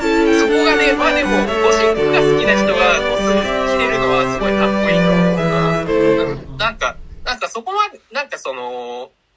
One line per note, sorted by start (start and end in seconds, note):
0.00 0.48 C#4
0.00 0.47 E4
0.00 0.97 A4
0.00 0.25 A5
0.25 0.49 G5
0.47 1.45 D4
0.47 0.72 D4
0.47 0.98 F#5
0.74 0.97 C#4
0.97 1.21 B3
0.97 1.22 D5
0.97 1.22 G5
1.22 1.48 G3
1.22 1.46 B4
1.22 1.47 F#5
1.46 1.96 A3
1.46 1.96 A4
1.46 1.94 C#5
1.46 1.94 E5
1.94 2.43 D3
1.94 2.45 F#4
1.94 2.43 A4
1.94 3.41 D5
2.43 2.68 G3
2.43 5.35 G4
2.43 2.67 B4
2.70 2.94 A3
2.70 2.96 C5
2.94 3.17 B3
2.94 3.67 D5
3.17 3.42 G3
3.43 3.90 C4
3.43 4.40 E5
3.67 3.79 C5
3.79 3.91 B4
3.90 4.38 C3
3.90 4.40 C5
4.39 4.88 G3
4.39 5.85 B4
4.39 5.37 D5
4.89 5.37 F3
5.35 5.86 E3
5.35 5.83 G#4
5.35 5.85 E5
5.85 6.34 A3
5.85 6.35 E4
5.85 6.34 A4
5.85 6.35 C5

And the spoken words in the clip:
そこがね、まあでも、ゴシックが好きな人がゴス着てるのはすごいかっこいいとは思うな。うんうんうん、なんか、なんかそこまで、なんかその、